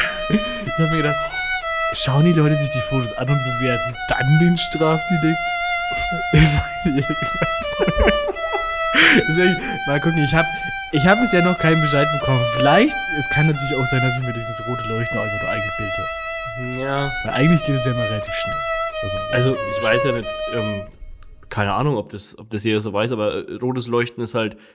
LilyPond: \new Staff \with { instrumentName = "violin" } { \time 4/4 \tempo 4 = 92 dis''4 e''4 fis''8 e''8 dis''4~ | dis''4 e''4 fis''4 f''4~ | f''2~ f''8. e''4 d''16~ | d''8. e''4 fis''4 g''4~ g''16~ |
g''8. f''4 e''4 d''4 g''16~ | g''8. f''4 e''2~ e''16~ | e''2 fis''8 e''8 dis''4 | e''4 dis''4 cis''4 dis''4 | }